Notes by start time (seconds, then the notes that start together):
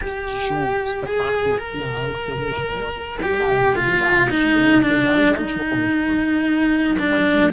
0.01 G4
1.06 G#4
1.58 A#4
3.22 G4
3.75 F4
4.30 D#4
4.82 D4
5.36 D#4
6.98 D4